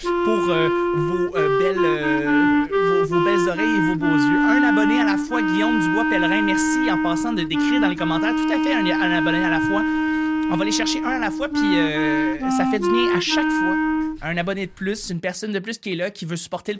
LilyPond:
\new Staff \with { instrumentName = "clarinet" } { \time 4/4 \tempo 4 = 136 f'2. g'4 | f'8 dis'8 d'4 g'4 f'4 | dis'4 d'2. | dis'1~ |
dis'4 d'4 dis'2~ | dis'1~ | dis'2 d'4 dis'4 | c'4 f'4 dis'2 | }